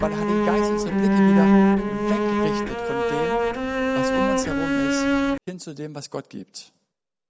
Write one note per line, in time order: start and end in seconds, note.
0.00 0.87 G#3
0.91 1.77 G3
1.77 2.67 G#3
2.68 3.54 A#3
3.54 4.44 C4
4.47 5.37 C#4